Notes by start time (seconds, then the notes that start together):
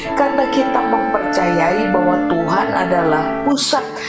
0.00 C#4 E4 A4 A5
0.58 G5
1.18 D4 F5
2.35 A3 C#4 E5
2.96 G4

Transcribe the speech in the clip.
Karena kita mempercayai bahwa Tuhan adalah pusat